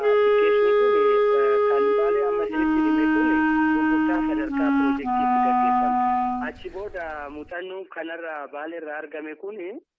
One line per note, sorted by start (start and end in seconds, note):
0.00 2.49 G#4
2.49 4.48 D#4
4.48 4.98 C#4
5.02 6.52 B3